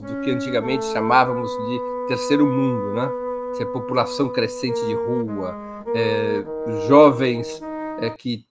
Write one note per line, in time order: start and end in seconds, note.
0.00 0.58 C#4
0.59 1.18 A3
1.19 4.66 B3
4.66 5.24 A#3
5.26 5.84 G#3
5.84 6.42 A#3
6.43 7.59 D#3
7.59 8.16 D#4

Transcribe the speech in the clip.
do que antigamente chamávamos de terceiro mundo, né? É população crescente de rua, é, jovens é, que